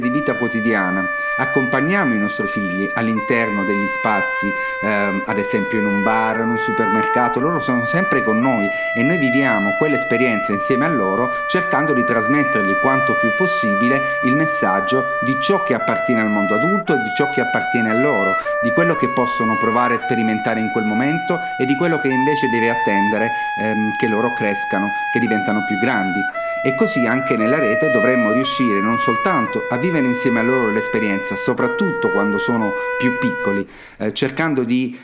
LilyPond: \new Staff \with { instrumentName = "trumpet" } { \time 4/4 \tempo 4 = 57 d''2. c''4~ | c''4 b'4 a'4 d''4 | e''2 d''2~ | d''2. e''4 |
fis''4 e''8 d''8 cis''4 fis''4~ | fis''4 a''4 gis''2 | fis''4 e''4 dis''4 cis''4 | b'2 ais'4 b'4 | }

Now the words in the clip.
di vita quotidiana accompagniamo i nostri figli all'interno degli spazi, ehm, ad esempio in un bar, in un supermercato, loro sono sempre con noi e noi viviamo quell'esperienza insieme a loro cercando di trasmettergli quanto più possibile il messaggio di ciò che appartiene appartiene al mondo adulto e di ciò che appartiene a loro, di quello che possono provare e sperimentare in quel momento e di quello che invece deve attendere ehm, che loro crescano, che diventano più grandi. E così anche nella rete dovremmo riuscire non soltanto a vivere insieme a loro l'esperienza, soprattutto quando sono più piccoli, eh, cercando di